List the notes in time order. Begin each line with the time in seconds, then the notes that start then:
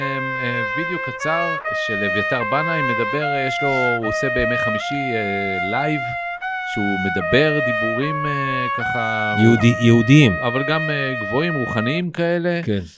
0.00 C5
1.19 C#5
1.64 D#5
2.40 C5
3.20 F5
4.02 D#5
4.79 F5
6.40 F#5
7.20 D#5
8.00 C#5
8.79 F#5
9.59 D#5